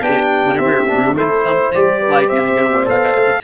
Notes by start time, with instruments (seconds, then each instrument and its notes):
0.00 tuba B3, trombone D4, horn G4, trumpet G5
0.58 trombone C4, tuba C4, trumpet E5
0.87 trombone D4
1.15 tuba A3, trombone E4, horn A4, trumpet C5
1.44 horn C5
1.74 tuba G3, trombone G4, trumpet D5
2.00 horn B4
2.26 tuba C4, horn C5, trumpet E5
2.85 tuba B3, trombone A4, trumpet F5
3.14 tuba A3